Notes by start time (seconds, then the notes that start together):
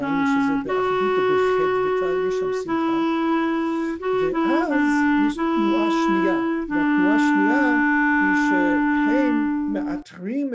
0.00 C#4
0.65 F#4
2.65 E4
3.99 F#4
4.31 E4
4.67 D4
5.35 E4
6.67 D4